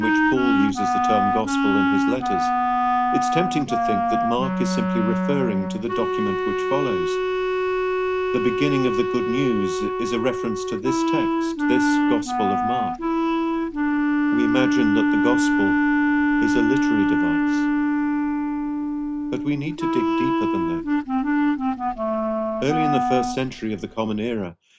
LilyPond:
\new Staff \with { instrumentName = "clarinet" } { \time 4/4 \tempo 4 = 82 dis'8 cis'8 b4 cis'4 b4~ | b4 ais4 fis2 | fis'1~ | fis'2~ fis'8. e'4 d'16~ |
d'8. b4 e'4 d'4~ d'16~ | d'1~ | d'2. e'4~ | e'8 d'16 c'16 d'8 c'16 b16 a4 b4 | }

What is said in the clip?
which Paul uses the term gospel in his letters, it's tempting to think that Mark is simply referring to the document which follows. The beginning of the good news is a reference to this text, this Gospel of Mark. We imagine that the Gospel is a literary device. But we need to dig deeper than that. Early in the first century of the Common Era,